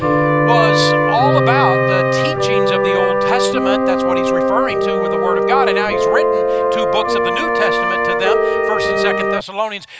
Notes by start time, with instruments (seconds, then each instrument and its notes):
0.00 tuba D3, trombone F4, horn B4, trumpet D5
1.16 tuba C3, trombone G4, horn C5, trumpet D#5
2.35 tuba G3, horn B4, trumpet D5
3.51 tuba C4, horn C5, trumpet D#5
4.69 tuba G3, horn A#4
5.88 tuba A3, trombone F4, horn C5
7.03 tuba A#3, horn A#4, trumpet D5
8.21 tuba A3, trombone G4, trumpet D#5
8.84 tuba G3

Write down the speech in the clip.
was all about the teachings of the Old Testament. That's what he's referring to with the Word of God. And now he's written two books of the New Testament to them, 1st and 2nd Thessalonians.